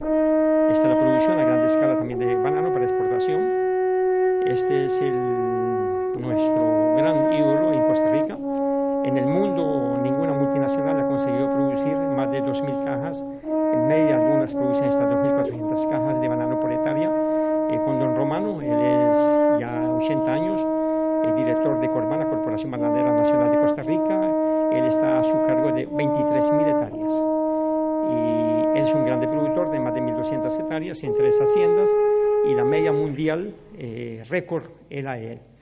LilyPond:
\new Staff \with { instrumentName = "horn" } { \time 4/4 \tempo 4 = 58 dis'2 fis'2~ | fis'2 dis'2 | cis'1~ | cis'4 dis'4 cis'4 dis'4~ |
dis'2 d'4 dis'4~ | dis'2 d'4 dis'4~ | dis'4 d'4 dis'2~ | dis'2 gis'2 | }